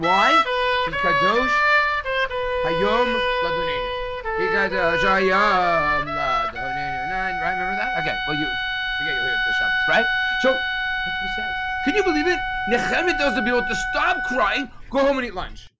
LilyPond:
\new Staff \with { instrumentName = "oboe" } { \time 4/4 \tempo 4 = 131 e''4 b'4 cis''4 d''4~ | d''8 c''8 b'2.~ | b'4~ b'16 a'4 b'4 cis''8.~ | cis''16 d''4 e''4 fis''4.~ fis''16~ |
fis''1~ | fis''1~ | fis''1~ | fis''1 | }